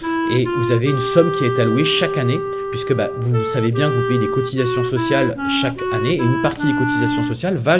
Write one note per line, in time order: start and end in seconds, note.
0.01 0.41 E4
0.42 0.82 F4
0.83 3.31 G4
3.31 3.71 A4
3.72 4.52 G4
4.54 4.92 F#4
4.92 5.33 E4
5.33 5.73 C#4
5.74 6.14 F#4
6.15 6.55 E4
6.55 7.36 D4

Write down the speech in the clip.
et vous avez une somme qui est allouée chaque année, puisque bah, vous savez bien que vous payez des cotisations sociales chaque année, et une partie des cotisations sociales va